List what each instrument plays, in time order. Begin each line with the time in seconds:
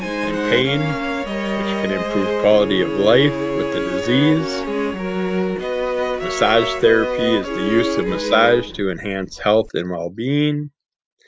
0.00 cello G#3, viola D#4, violin C5 G#5
0.32 violin F#5
0.62 cello A#3, viola C#4, violin C#5 F5
1.25 cello G3, viola A#4, violin D#5
1.86 cello G#3, viola G#4, violin C5
2.47 cello C#3, viola E4, violin G#4 C#5
3.71 cello C#4
4.03 cello B3, viola D#4
4.36 cello A#3, viola C#4, violin F#4
4.65 cello G#3, violin G#4
4.93 cello F#3, viola F#4, violin A#4
5.59 cello B3, violin B4 D#5
6.19 cello A#3, violin C#5 E5
6.82 cello B3, violin B4 D#5
7.42 cello C#4, violin G#4 C#5
7.48 viola E4
8.06 cello G#3, viola D#4, violin B4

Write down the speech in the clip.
and pain, which can improve quality of life with the disease. Massage therapy is the use of massage to enhance health and well being.